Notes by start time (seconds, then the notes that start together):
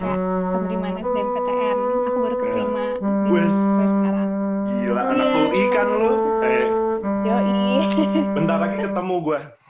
0.00 F#3
1.01 B3
3.00 G3
4.99 C4
5.49 B3
6.00 A3
7.02 G3